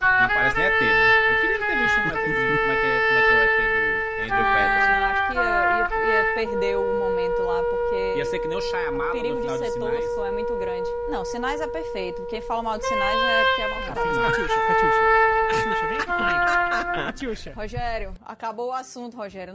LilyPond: \new Staff \with { instrumentName = "oboe" } { \time 4/4 \tempo 4 = 112 fis'8 gis'8 a'2 gis'4 | a'1 | g'2 f'4 a'4 | ais'1~ |
ais'1~ | ais'1 | c''2 ais'4 a'4~ | a'2 f'2 | }